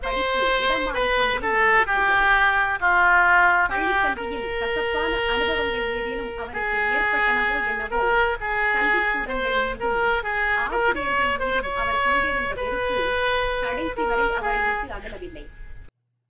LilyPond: \new Staff \with { instrumentName = "oboe" } { \time 4/4 \tempo 4 = 129 c''2 b'4 a'4 | g'2 f'2 | g'4 ais'2.~ | ais'2 gis'2~ |
gis'4 ais'4 gis'2 | c''4 ais'4 gis'4 ais'8 cis''8~ | cis''8 c''8 cis''2 b'4~ | b'2 ais'4 gis'4 | }